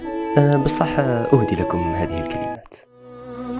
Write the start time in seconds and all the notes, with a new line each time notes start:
0.00 C#4 E4 A4 A5
0.52 B3 D#4 B4
1.02 E4 G#5
1.29 D#4
1.56 C#4 C#5 A5
1.83 D#5
2.08 B3 E5 G#5
2.31 D#5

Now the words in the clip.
أه، بصح أهدي لكم هذه الكلمات.